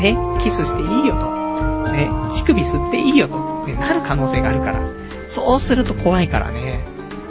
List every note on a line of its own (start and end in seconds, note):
0.00 0.82 F4
0.82 2.46 D#4
2.46 3.27 F4
3.27 3.68 D#4
3.71 4.12 C#4
4.12 4.95 C4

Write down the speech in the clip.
ね、キスしていいよと。ね、乳首吸っていいよと。ね、なる可能性があるから。そうすると怖いからね。